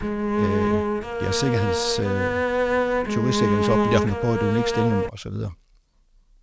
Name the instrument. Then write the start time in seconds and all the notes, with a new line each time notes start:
cello
0.01 G#3
1.02 A#3
2.03 B3
3.06 G#3
4.08 A#3